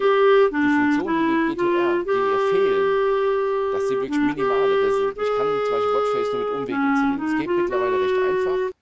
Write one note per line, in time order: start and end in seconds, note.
0.00 0.51 G4
0.51 1.02 D4
1.04 1.55 E4
1.55 2.04 F4
2.04 4.08 G4
4.08 4.33 D4
4.36 5.13 G4
5.16 6.68 G#4
6.68 7.17 C#4
7.17 7.42 D#4
7.45 7.68 F4
7.68 8.70 F#4